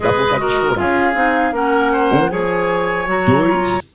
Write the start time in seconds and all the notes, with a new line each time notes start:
0.00 G#3 G#4 B4 D#5
0.37 F#4 A#4
0.74 C#4 F4 G#4 F5
1.14 C4 D#4
1.51 A#3 C#4 A#4 F#5
1.92 C5
2.29 F3 G#4 C#5 G#5
3.06 F#3 F#4 A#5
3.47 F4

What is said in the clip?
dá vontade de chorar. Um, dois,